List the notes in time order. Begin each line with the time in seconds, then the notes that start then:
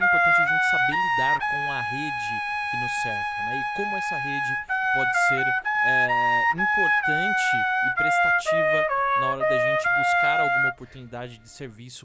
0.00 F5
0.46 F#5
0.91 A#5
1.39 G#5
4.68 F#5
5.13 F5
5.37 F#5
5.63 G#5
6.08 A#5
6.57 G#5
7.02 F#5
7.95 F5
8.45 D#5
8.88 C#5
9.39 D#5
9.83 F5